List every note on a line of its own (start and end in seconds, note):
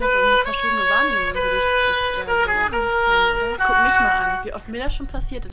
0.00 0.44 B4
0.44 1.34 C#5
1.34 2.23 B4
2.27 2.47 A#4
2.47 2.69 G#4
2.72 3.58 A#4
3.58 4.48 F#4